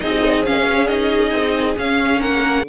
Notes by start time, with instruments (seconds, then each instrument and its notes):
0.00 cello C4, viola D#4, violin G#4 D#5
0.45 viola C#4, cello C#4, violin F5
0.87 viola D#4, violin D#5
1.31 cello C4
1.77 viola C#4, cello C#4, violin F5
2.19 cello A#3, violin A#4 F#5